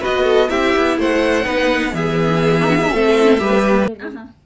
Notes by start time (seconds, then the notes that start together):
0.00 B3 F#4 B4 D#5
0.23 A4
0.48 C4 E4 G4 E5
0.76 B3
0.97 A3 C5 F#5
1.44 B3 D#4 B4
1.93 E3 B3 G#4 E5
2.90 A3 C4 A4
3.38 G3 G4 B4